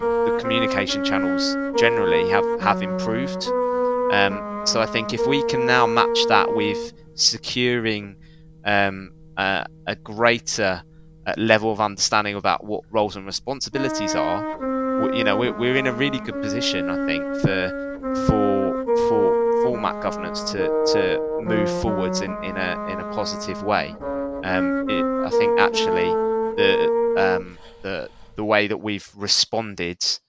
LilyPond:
\new Staff \with { instrumentName = "bassoon" } { \time 4/4 \tempo 4 = 70 ais8 c'8 cis'4 ais4 fis4 | b4 gis4 ais2 | dis1~ | dis1 |
dis'4 c'4 gis4 cis'4~ | cis'4 c'4 ais4 gis4 | dis4 f8 fis8 gis2 | cis8 cis'8 c'8 ais8 a4 ais4 | }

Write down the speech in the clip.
the communication channels generally have have improved. Um, so I think if we can now match that with securing um, uh, a greater uh, level of understanding about what roles and responsibilities are, you know, we're, we're in a really good position, I think, for for for format governance to to move forwards in, in a in a positive way. Um, it, I think actually the um, the the way that we've responded